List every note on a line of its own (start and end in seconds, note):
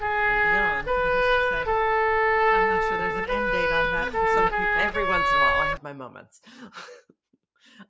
0.00 0.82 G#4
0.86 1.66 B4
1.66 3.28 A4
3.28 4.10 B4
4.13 4.50 A4
4.50 4.91 G#4
4.94 5.76 C#5